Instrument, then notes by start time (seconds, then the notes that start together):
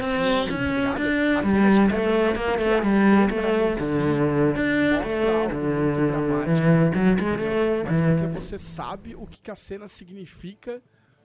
cello
0.00 C4
0.49 C#4
0.97 D4
1.43 G3
1.90 A3
2.35 A#3
2.58 A3
2.82 G3
3.30 A3
3.79 D3
4.55 D4
5.03 A3
5.51 D3
6.45 E3
6.94 F#3
7.19 G#3
7.38 A3
7.88 E3